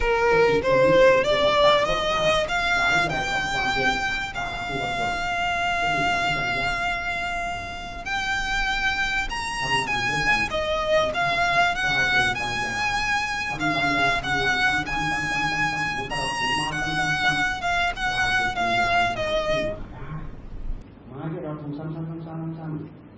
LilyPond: \new Staff \with { instrumentName = "violin" } { \time 4/4 \tempo 4 = 97 ais'4 c''4 d''4 dis''4 | f''4 g''2 f''4~ | f''1~ | f''4 g''2 ais''4 |
gis''4 dis''4 f''4 fis''4 | gis''2 f''4 fis''4 | gis''2 ais''4 fis''4~ | fis''8 f''8 fis''4 f''4 dis''4 | }